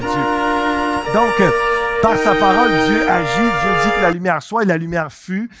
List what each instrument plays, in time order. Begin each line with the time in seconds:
0.00 cello D4, trombone F4, oboe A#4, violin A#5
1.03 cello A#3, trombone A#4, oboe D5
2.05 cello D#4, oboe D#5, violin G5
3.08 cello A#3, oboe D5, violin F5
3.62 trombone G#4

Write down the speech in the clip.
Dieu. Donc, par sa parole, Dieu agit, Dieu dit que la lumière soit et la lumière fut.